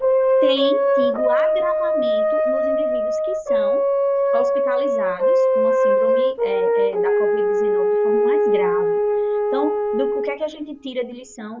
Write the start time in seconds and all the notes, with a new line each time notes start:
0.00 C5
0.56 C#5
1.15 D#5
3.46 C#5
5.19 C5
6.38 A#4
6.93 G#4